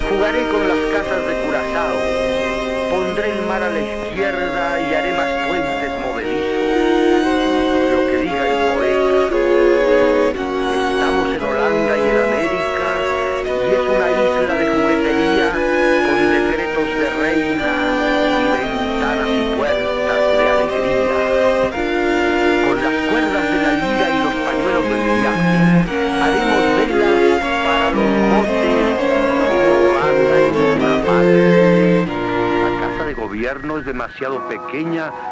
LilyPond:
<<
  \new Staff \with { instrumentName = "violin" } { \time 4/4 \tempo 4 = 58 dis''1 | f''2 fis''2 | f''8 dis''8 cis''4 fis''4 e''4~ | e''4 dis''4 e''8 fis''8 gis''4 |
g''2. d''4 | dis''4 f''4 g''2 | gis''4 fis''4 f''4 dis''4 | cis''4 c''8 cis''16 dis''16 c''4 ais'4 | }
  \new Staff \with { instrumentName = "violin" } { \time 4/4 ais'4 c''2. | cis''2 ais'4 c''4 | cis''4 gis'4 fis'4 b'4 | cis''4 b'4 ais'4 b'8 ais'8~ |
ais'4 d''4 dis''4 d''4 | c''4 ais'2 c''4~ | c''4 ais'4 gis'8 cis''8 ais'8 c''8~ | c''8 ais'4 a'16 g'16 a'4 f'4 | }
  \new Staff \with { instrumentName = "viola" } { \time 4/4 g'2. gis'4~ | gis'2 fis'8 f'8 fis'4 | gis'8 fis'8 f'8 dis'8 cis'4 gis'4 | fis'2 e'4 f'4 |
dis'4 d'4 c'4 g'4~ | g'4 f'4 dis'2~ | dis'4 cis'8 dis'8 f'8 cis'4 c'8 | cis'8 f'8 fis'8 c'8 f'8 dis'8 d'4 | }
  \new Staff \with { instrumentName = "cello" } { \time 4/4 dis'4 c'2 gis4 | cis'2 dis'2 | cis'4 b4 ais4 gis4 | ais4 b4 cis'4 d'4 |
dis'4 b4 a4 b4 | c'4 d'4 dis'8 d'8 c'8 ais8 | gis8 f8 ais8 c'8 cis'8 ais8 g8 a8 | ais4 dis4 f4 ais,4 | }
>>